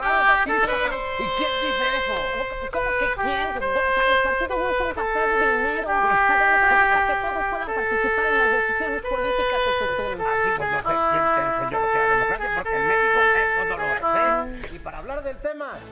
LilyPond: \new Staff \with { instrumentName = "oboe" } { \time 4/4 \tempo 4 = 133 g'4 a'8 b'8 c''2~ | c''2 b'4 g'4 | c''2 b'4 a'4~ | a'4 g'2.~ |
g'4 a'2. | b'2~ b'8 a'4 gis'8 | e'2 a'4. gis'8 | a'2~ a'8 gis'8 e'4 | }